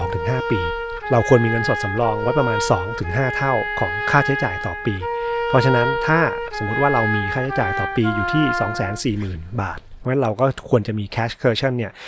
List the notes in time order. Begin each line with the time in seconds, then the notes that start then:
0.00 A#4
1.01 G#4
2.01 A#4
3.03 G#4
5.00 A#4
6.50 G#4
7.48 G4
8.02 F4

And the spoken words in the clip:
2-5 ปี เราควรมีเงินสดสำรองไว้ประมาณ 2-5 เท่าของค่าใช้จ่ายต่อปี เพราะฉะนั้นถ้า สมมติว่าเรามีค่าใช้จ่ายต่อปีอยู่ที่ 240,000 บาท ราะฉะนั้นเราก็ควรจะมี cash cushion เนี่ย